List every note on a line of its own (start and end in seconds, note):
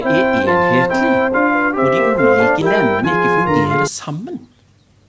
0.00 0.45 C4
0.00 0.43 E4
0.00 1.52 C5
0.00 0.46 G5
0.45 0.88 F3
0.45 0.89 F4
0.45 0.89 A5
0.89 1.34 C4
0.89 1.32 E4
0.89 1.32 G5
1.33 1.76 D4
1.33 1.72 F4
1.33 1.75 F5
1.52 1.74 B4
1.72 1.96 C4
1.72 2.15 G4
1.72 2.60 C5
1.72 2.17 E5
1.96 2.18 A#3
2.17 2.60 A3
2.17 2.38 C4
2.17 2.60 F5
2.40 2.61 D4
2.60 3.01 G3
2.60 3.04 E4
2.60 3.03 A#4
2.60 3.03 G5
3.01 3.44 F3
3.01 3.87 F4
3.01 3.45 G#4
3.01 3.46 G#5
3.45 3.87 D3
3.45 3.66 A#4
3.45 3.67 A#5
3.69 3.87 G#4
3.69 3.87 F5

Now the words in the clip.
er enhetlig, og de ulike lemmene ikke fungerer sammen.